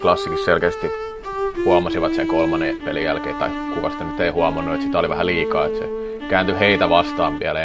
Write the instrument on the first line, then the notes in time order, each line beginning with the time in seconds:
viola
0.00 G4
0.60 A4
1.23 G4
1.55 F4
1.86 E4
2.80 D4
4.35 C#4
4.97 A3
6.20 D4